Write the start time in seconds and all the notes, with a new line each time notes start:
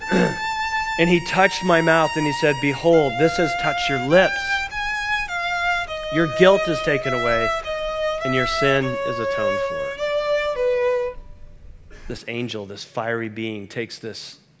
0.00 A5
1.14 A#5
2.92 F5
4.09 G5
4.70 G#5
5.28 F5
5.87 D#5
7.03 E5
7.64 D#5
8.20 E5
8.81 C#5
9.97 D5
10.55 B4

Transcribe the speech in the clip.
and he touched my mouth and he said, Behold, this has touched your lips. Your guilt is taken away and your sin is atoned for. This angel, this fiery being, takes this,